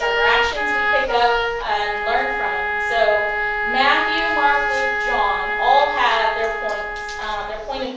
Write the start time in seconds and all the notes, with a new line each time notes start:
0.00 A#4
0.55 G#4
1.07 A#4
1.67 G#4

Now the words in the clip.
are interactions we pick up and learn from. So, Matthew, Mark, Luke, John all have their points, um, their point of